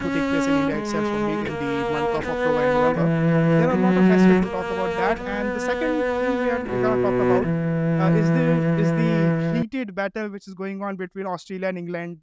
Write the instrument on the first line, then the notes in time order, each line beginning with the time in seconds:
cello
0.00 C#4
0.71 G#3
1.48 A#3
2.24 B3
2.95 E3
3.72 F#3
4.43 A#3
5.17 B3
6.68 B2
7.43 E3